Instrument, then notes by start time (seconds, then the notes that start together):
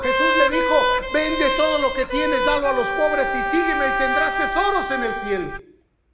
oboe
0.02 C5
0.51 B4
1.01 C5
2.09 B4
2.62 G4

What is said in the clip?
Jesús le dijo, vende todo lo que tienes, dalo a los pobres y sígueme y tendrás tesoros en el cielo.